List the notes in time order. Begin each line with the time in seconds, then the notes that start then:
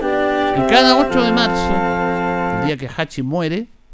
0.00 B3 D4 G4 D5
0.56 C4 E5
1.08 F3 A4 F5